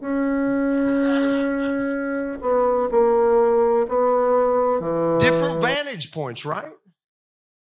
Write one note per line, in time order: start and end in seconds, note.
0.00 2.38 C#4
2.41 2.88 B3
2.91 3.86 A#3
3.88 4.80 B3
4.80 5.75 E3